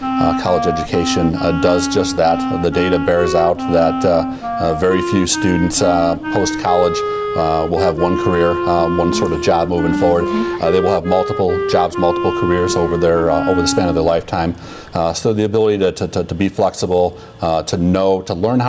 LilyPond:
\new Staff \with { instrumentName = "clarinet" } { \time 4/4 \tempo 4 = 136 c'4 ais4 c'4 cis'4~ | cis'4 c'4 cis'4 fis'4 | c'2 ais4 f'4 | dis'4 cis'4 dis'4 gis'4~ |
gis'4. g'8 f'2~ | f'2 d'4 f'4 | g'4 gis'4 g'4 f'4~ | f'4.~ f'16 dis'16 cis'2 | }